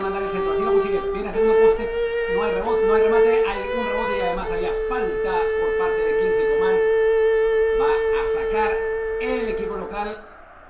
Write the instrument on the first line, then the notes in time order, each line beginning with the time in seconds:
viola
0.00 G4
1.33 A4
1.76 A#4
2.66 A4
3.51 B4
4.42 A4